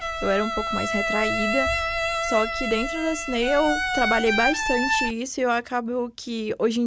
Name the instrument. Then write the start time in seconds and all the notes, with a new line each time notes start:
violin
0.00 E5
3.41 F#5
4.26 G5
4.53 A5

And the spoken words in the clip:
Eu era um pouco mais retraída. Só que dentro da Cine eu trabalhei bastante isso e eu acabo que hoje em